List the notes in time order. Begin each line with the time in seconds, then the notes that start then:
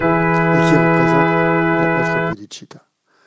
0.00 E3 E4 G#4 B4